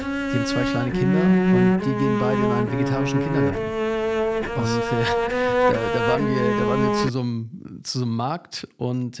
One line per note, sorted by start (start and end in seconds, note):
0.00 0.88 C#4
0.91 1.78 F#3
1.78 2.66 G#3
2.66 3.53 C#3
3.53 4.41 A3
4.46 5.31 A#3
5.31 5.74 B3
5.74 6.18 A#3
6.18 7.07 G#3